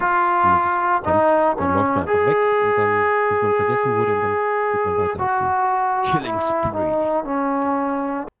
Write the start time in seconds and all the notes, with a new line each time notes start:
0.00 F4
1.04 D#4
1.58 C#4
2.06 G#4
5.18 F#4
6.23 E4
6.72 D#4
7.24 C#4